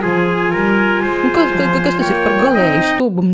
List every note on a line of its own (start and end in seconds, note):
0.00 0.53 F3
0.00 2.50 F4
0.00 0.51 G#4
0.00 2.00 G#5
0.51 1.02 G3
0.51 1.01 A#4
1.02 1.52 G#3
1.02 2.00 C5
1.52 2.02 F3
2.00 2.53 A#3
2.00 2.50 C#5
2.00 3.00 G5
2.53 3.00 C4
2.53 3.00 D#4
2.53 3.00 D#5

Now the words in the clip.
Nu, kas, kas tas ir par galēju stulbumu?